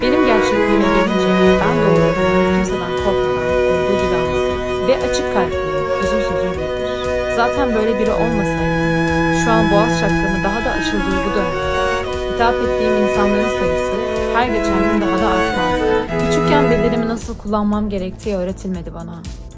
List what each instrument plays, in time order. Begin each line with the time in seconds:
0.00 cello B3, viola D#4, violin F#4 B4
0.24 cello A#3
0.53 cello G#3, viola E4, violin G#4
0.80 violin A#4 C#5
1.06 cello F#3, viola F#4, violin B4 D#5
1.58 cello E3, viola G#4, violin C#5
2.13 cello F#3, viola F#4, violin A#4
2.66 cello B2, violin B4 D#5
4.94 cello B3
5.48 cello A#3, violin C#5
6.54 cello B3, violin B4 D#5
8.15 cello E3, viola E4, violin G#5
10.45 cello E4
10.71 cello D#4
10.96 cello C#4, violin C#5
11.25 cello B3
11.49 cello A#3, viola F#4, violin F#5
12.03 cello B3, violin B4 D#5
13.93 cello A3
14.46 cello G#3, viola E4, violin E5
15.01 cello A3, violin C#5 F#5
15.52 cello B3, viola D#4, violin B4
15.79 violin A4
16.07 cello E3, viola B3, violin G#4 E5